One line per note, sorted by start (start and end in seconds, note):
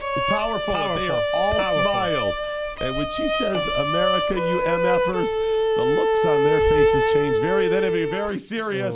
0.00 0.39 C#5
0.39 2.76 D5
2.77 3.53 D#5
3.53 4.32 D5
4.35 5.12 B4
5.12 8.28 A4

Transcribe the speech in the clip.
It's powerful. and They are all Powerful. smiles. And when she says "America, you MFers," the looks on their faces change very. Then it be very serious.